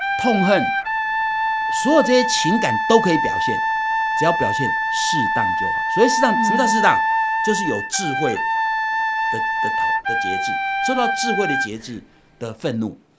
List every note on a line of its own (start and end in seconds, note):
0.00 0.83 G5
0.84 7.92 A5
7.92 8.34 G5
8.35 10.02 A5
10.04 11.70 G5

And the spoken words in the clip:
痛恨，所有这些情感都可以表现，只要表现适当就好。所以适当，什么叫适当？就是有智慧的的讨的节制，受到智慧的节制的愤怒。